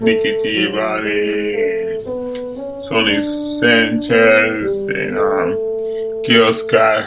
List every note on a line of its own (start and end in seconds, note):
0.00 0.52 A3
0.55 1.03 F#3
1.03 1.53 G#3
1.53 2.05 A3
2.05 2.56 B3
2.56 3.07 C#4
3.08 4.08 D4
4.08 4.60 B3
4.61 5.13 G3
5.14 6.91 A3